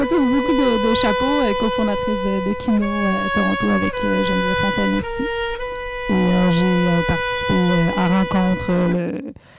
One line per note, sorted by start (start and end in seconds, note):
0.00 2.80 B4
2.80 3.92 C#5
3.92 5.02 B4
5.02 5.58 A#4
5.58 8.94 B4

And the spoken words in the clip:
a tous beaucoup de, de chapeaux, euh, cofondatrice de, de Kino à Toronto avec Geneviève Fontaine aussi. Et j'ai participé à Rencontre, le,